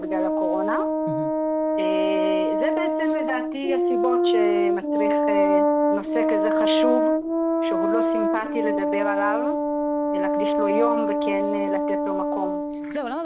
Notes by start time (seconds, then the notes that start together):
0.00 D#4
3.63 F4
4.81 D4
6.02 D#4
7.21 E4
8.43 D4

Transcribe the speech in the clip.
בגלל הקורונה. Mm-hmm. זה בעצם לדעתי הסיבות שמצריך אה, נושא כזה חשוב, שהוא לא סימפטי לדבר עליו. להקדיש לו יום וכן אה, לתת לו מקום. זהו, למה